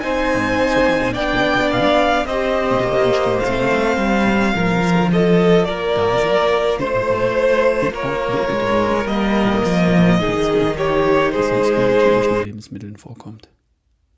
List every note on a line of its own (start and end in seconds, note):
0.00 1.15 C4
0.00 1.12 D#4
0.00 1.12 C5
0.00 1.13 G#5
1.12 2.25 B3
1.12 2.25 D4
1.12 2.26 D5
1.12 1.70 G5
1.71 2.26 F5
2.25 2.82 C4
2.25 3.43 G4
2.25 4.54 C5
2.25 3.39 D#5
2.82 3.38 A#3
3.39 3.96 A3
3.39 4.55 C4
3.39 5.09 F5
3.96 4.53 G3
4.54 5.68 F3
4.54 9.06 F4
4.54 5.11 A#4
5.12 5.68 A4
5.12 5.64 D#5
5.64 6.80 A#3
5.64 6.79 A#4
5.64 6.78 D5
6.79 7.92 A3
6.79 7.92 C5
7.92 8.48 A#3
7.92 10.19 A#4
7.92 9.07 C#5
8.51 9.05 G#3
9.05 9.61 G3
9.05 10.19 A#3
9.05 10.76 D#5
9.64 10.21 F3
10.19 11.34 D#3
10.19 12.45 D#4
10.19 10.76 G#4
10.77 11.33 G4
10.77 11.31 C#5
11.31 12.45 G#3
11.31 12.45 G#4
11.31 12.45 C5